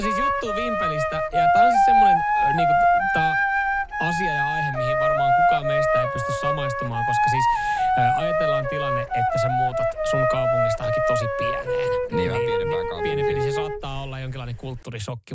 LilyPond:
\new Staff \with { instrumentName = "flute" } { \time 4/4 \tempo 4 = 139 cis''4 dis''2 f''4 | g''4 gis''4 f''4 g''4~ | g''4 gis''2 dis''4 | f''4 dis''4 cis''2 |
gis''4 ais''8 gis''8 fis''4 dis''4 | cis''4 fis''8 e''8 fis''8 e''8 dis''4 | e''4 dis''4 cis''4 b'4 | ais'2 gis'2 | }